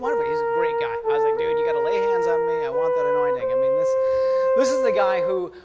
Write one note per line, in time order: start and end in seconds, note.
0.02 1.04 A#4
1.04 1.36 A4
1.36 2.71 A#4
2.71 3.39 B4
3.40 5.44 C5